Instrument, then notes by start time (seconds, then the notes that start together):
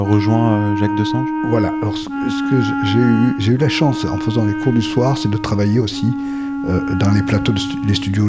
clarinet
0.00 D#4
2.04 C#4
3.55 D#4
5.88 C#4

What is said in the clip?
rejoint euh, Jacques Desange? Voilà. Alors, ce, ce que j'ai eu, j'ai eu la chance en faisant les cours du soir, c'est de travailler aussi euh, dans les plateaux, de stu- les studios